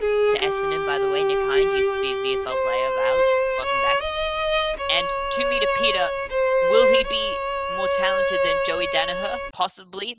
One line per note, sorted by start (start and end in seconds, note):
0.00 0.38 G#4
0.39 2.48 G4
2.49 3.62 C5
3.62 4.00 C#5
4.00 4.76 D#5
4.77 6.29 C#5
6.30 7.04 C5
7.04 9.50 C#5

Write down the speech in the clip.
to Essendon, by the way. Nick Hind used to be a VFL player of ours. Welcome back. And to me, to Peter, will he be more talented than Joey Daniher? Possibly,